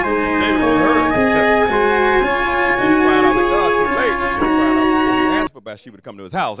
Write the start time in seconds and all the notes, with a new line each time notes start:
0.00 G#3 D#4 C5 G#5
0.60 A#3 C#5
1.10 C4 G#4 D#5
1.67 G#3 F#4 C5
2.20 C#4 F4 C#5
2.77 D#4 F#4
3.31 F4 G#4
3.85 C#4 F4
4.40 D#4 F#4 A#5